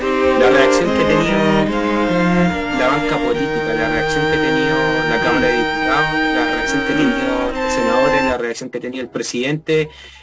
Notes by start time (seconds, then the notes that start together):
0.00 C4 D#4 G4 C5
0.44 A#3 D4
0.84 G#3 C4 C5 D#5
1.05 D4
1.24 G3 D#4 A#4
1.66 G#3 C5 F5
2.09 F3
2.47 A#3 D4 A#4
3.33 D#3 D#4 G5
5.82 D#4
6.66 C#4
7.49 C4 C5 A5